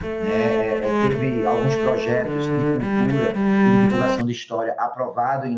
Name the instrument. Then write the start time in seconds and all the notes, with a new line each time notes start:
cello
0.02 A3
0.83 G#3
1.13 A3
2.24 D3
2.81 G3
3.10 A3
3.35 G3
3.90 C4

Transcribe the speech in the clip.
né, é, é, teve alguns projetos de cultura e de divulgação de história aprovado em